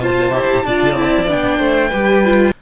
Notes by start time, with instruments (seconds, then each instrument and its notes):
0.00 cello F4, viola F4, violin C5 A5
0.34 cello E4, viola G4
0.64 cello D4, viola F4, violin D5
0.92 cello C4, viola E4
1.26 cello B3, viola D4, violin G5
1.58 cello A3, violin C5
1.89 cello G3, viola G4, violin B4
2.24 viola F4